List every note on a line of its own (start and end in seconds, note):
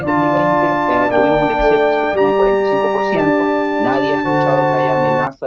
0.00 1.09 D4
0.00 1.07 F4
0.00 4.21 D5
0.06 1.11 A5
1.10 1.60 A#3
1.10 2.15 D4
1.10 2.16 G5
1.60 2.12 A3
2.12 3.18 G3
2.12 4.24 G4
2.12 3.17 A#5
3.17 4.24 D4
3.17 5.27 A5
4.23 5.27 D3
4.23 5.27 F#4
4.23 5.27 C5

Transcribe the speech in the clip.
el 2020, eh, tuvimos un déficit de precipitación de 45%, Nadie ha escuchado que haya amenaza